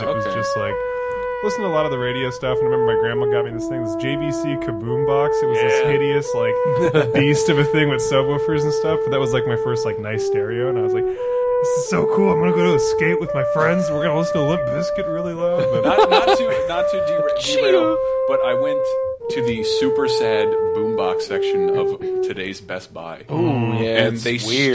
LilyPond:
\new Staff \with { instrumentName = "horn" } { \time 4/4 \tempo 4 = 86 cis''4 b'2~ b'8 a'8~ | a'8 gis'8 e'2 a'4~ | a'4 b'4 a'2~ | a'2~ a'8 g'8 fis'4 |
b'4 a'2 d''4~ | d''2 c''2 | d''4 c''2~ c''8 ais'8 | a'2~ a'8 g'4 fis'8 | }